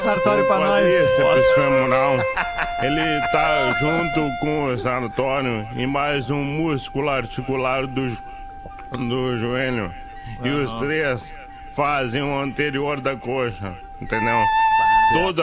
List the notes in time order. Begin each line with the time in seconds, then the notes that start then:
0.00 C5
2.38 F5
4.68 G5
14.11 A5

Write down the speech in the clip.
o Sartório pra nós. femoral, ele tá junto com o sartório e mais um músculo articular do, do joelho. E os três fazem o anterior da coxa, entendeu? Todo